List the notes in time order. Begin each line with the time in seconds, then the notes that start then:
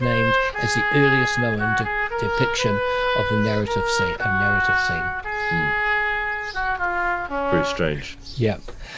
0.00 C5
0.53 G#4
1.58 F#4
1.83 G#4
2.10 A#4
2.58 B4
3.65 A#4
4.18 F#4
5.24 G#4
6.54 F#4
6.78 F4
7.28 C#4